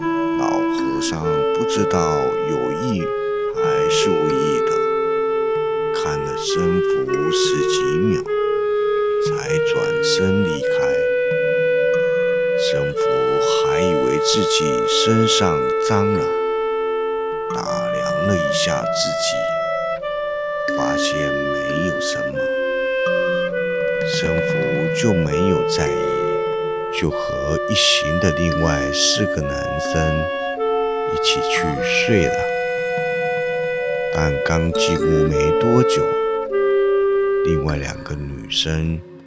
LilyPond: \new Staff \with { instrumentName = "clarinet" } { \time 4/4 \tempo 4 = 51 e'4 a'4. gis'8 a'4~ | a'4. g'8 fis'4 gis'4 | ais'4 b'2 a'4~ | a'2. d''4 |
e''4 d''2 c''4 | b'4. a'4. d''4~ | d''4 cis''4 a'4 b'4~ | b'4. a'16 g'16 a'4 g'4 | }